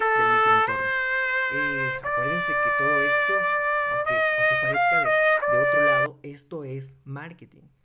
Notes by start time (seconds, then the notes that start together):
0.00 A4
0.67 C5
2.03 D5
4.05 D#5
4.73 F5
5.04 D#5
5.41 D5